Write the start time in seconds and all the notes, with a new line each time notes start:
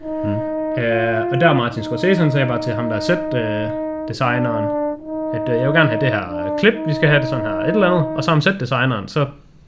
0.00 D#4
0.81 F4
1.68 D#4
4.18 D4
4.98 D#4
6.24 D4
6.65 D#4